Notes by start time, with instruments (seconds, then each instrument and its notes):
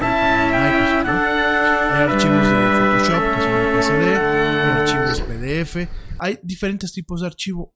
0.00 cello C#4 E4, trumpet E5, oboe A5
0.52 oboe G5
1.04 cello D4, trumpet A4, oboe F#5
2.06 cello G3, trumpet B4, oboe E5
3.11 cello A3 C#4, trumpet A4
4.13 cello D3 A3, oboe F#5